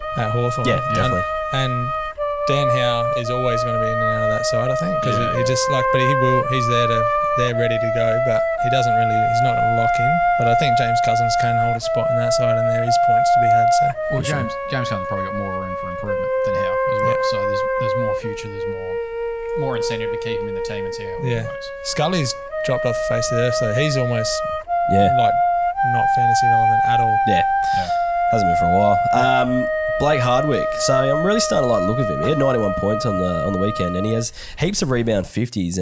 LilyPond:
\new Staff \with { instrumentName = "flute" } { \time 4/4 \tempo 4 = 56 dis''2 d''4 dis''4~ | dis''4 c''4 d''4 e''4 | f''2. e''4 | f''4 dis''16 cis''4.~ cis''16 c''4~ |
c''4 ais'2. | cis''4 dis''2 f''4 | g''2 f''4. dis''8~ | dis''1 | }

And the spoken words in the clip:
at Hawthorn. Yeah, definitely. And, and Dan Howe is always going to be in and out of that side, I think, because Yeah, he, he yeah. just like, but he will, he's there to, they're ready to go, but he doesn't really, he's not going to lock in. But I think James Cousins can hold a spot in that side, and there is points to be had. So Well, James James Cousins probably got more room for improvement than Howe as well. Yeah. So there's there's more future. There's more more incentive to keep him in the team and see how he yeah, goes. Scully's dropped off the face of the earth, so he's almost Yeah. like not fantasy relevant at all. Yeah. Yeah. Hasn't been for a while. Um, Blake Hardwick. So I'm really starting to like the look of him. He had 91 points on the on the weekend, and he has heaps of rebound 50s.